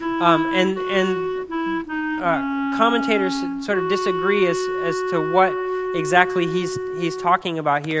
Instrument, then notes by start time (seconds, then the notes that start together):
clarinet
0.00 E4
0.72 F#4
1.47 E4
1.85 D#4
2.23 C#4
3.69 F#4